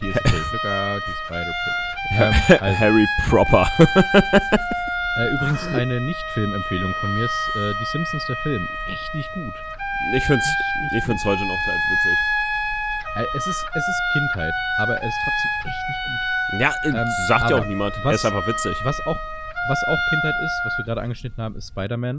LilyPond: \new Staff \with { instrumentName = "oboe" } { \time 4/4 \tempo 4 = 92 dis''2 f''4 g''4 | gis''4 g''2 f''4~ | f''8 dis''2.~ dis''8~ | dis''2. g''4~ |
g''4 gis''2. | dis''4 f''4 fis''4 gis''4 | fis''2 f''4 dis''4~ | dis''2 f''2 | }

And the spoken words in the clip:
He is a pig. Look out, he's Spider-Pig. Ähm, also, Harry Proper. äh, übrigens, eine Nicht-Film-Empfehlung von mir ist äh, Die Simpsons, der Film. Echt nicht gut. ich find's, Echt nicht ich find's heute noch teils witzig. Äh, es, ist, es ist Kindheit, aber er ist trotzdem echt nicht gut. Ja, äh, Ähm, sagt ja auch niemand. was- er ist einfach witzig. Was auch, was auch Kindheit ist, was wir gerade angeschnitten haben, ist Spider-Man.